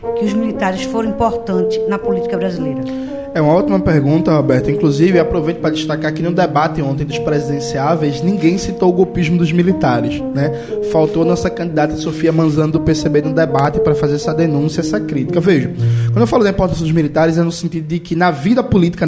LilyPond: \new Staff \with { instrumentName = "tuba" } { \time 4/4 \tempo 4 = 118 ais8 c'8 cis'8 c'8 cis'8 ais8 a4 | ais4 c'4 cis'4 d'4 | dis'4 gis4 ais4 dis4~ | dis2 ais2~ |
ais2. dis'8 d'8 | c'8 ais8 gis4 ais4 dis4~ | dis4 dis'8 d'8 c'8 ais8 a4 | ais4 dis4 f4 ais,4 | }